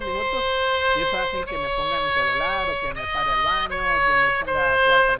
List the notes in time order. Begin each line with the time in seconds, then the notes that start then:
0.00 C5
1.46 C#5
2.95 D#5
3.70 C#5
4.46 C5